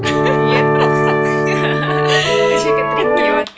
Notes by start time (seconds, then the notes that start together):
0.00 D3 A3 F#4 D5
1.84 F#4 A4
2.21 G#3 E4 B4 E5
2.62 A3 A4 C#5
3.02 B3 D4 D5
3.24 G#4